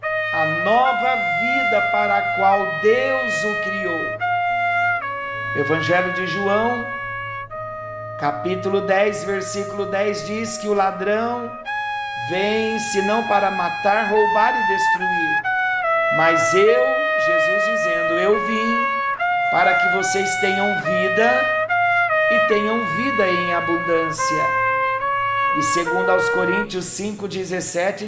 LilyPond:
\new Staff \with { instrumentName = "trumpet" } { \time 4/4 \tempo 4 = 72 dis''4 f''2 dis''4~ | dis''4 f''4 cis''2~ | cis''4 dis''2.~ | dis''2 gis''2~ |
gis''4 a''4 gis''8 fis''8 e''4 | dis''2 cis''4 f''4 | fis''4 dis''4 f''8 dis''8 cis''4~ | cis''4 c''4 cis''4 ais'4 | }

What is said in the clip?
a nova vida para a qual Deus o criou. Evangelho de João, capítulo 10, versículo 10 diz que o ladrão vem senão para matar, roubar e destruir. Mas eu, Jesus dizendo, eu vim para que vocês tenham vida e tenham vida em abundância. E segundo aos Coríntios 5:17